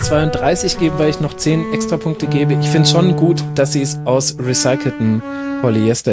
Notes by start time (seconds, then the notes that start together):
0.01 B3
0.74 F#3
1.50 A3
2.22 D3
4.44 D4
5.19 C#4